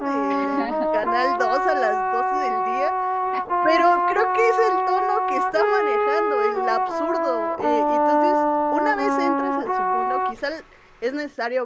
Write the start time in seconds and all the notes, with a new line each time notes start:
0.00 C#4
0.68 D#4
1.05 F4
1.39 F#4
3.49 F4
4.15 F#4
5.53 G#4
6.55 F#4
6.89 E4
7.61 D4
8.96 C#4
9.66 F#4